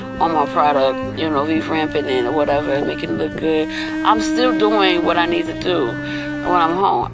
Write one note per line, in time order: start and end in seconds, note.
0.00 1.13 C4
1.15 3.41 D4
3.41 5.64 D#4
5.64 6.78 D4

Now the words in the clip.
on my product, you know, revamping it or whatever, making it look good. I'm still doing what I need to do when I'm home.